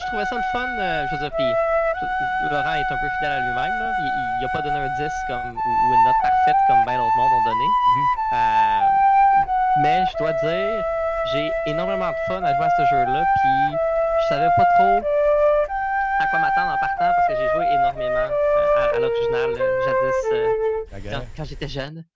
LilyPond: \new Staff \with { instrumentName = "flute" } { \time 4/4 \tempo 4 = 92 fis''2 e''4 fis''4~ | fis''1~ | fis''8 a''4 fis''8 g''8 a''4 b''8~ | b''8 a''4 g''4 fis''4 e''8~ |
e''2. f''4 | g''4 e''4 f''4 d''4 | g''2 f''8 dis''8 f''8 dis''8 | d''4 ais'4 c''4 a'4 | }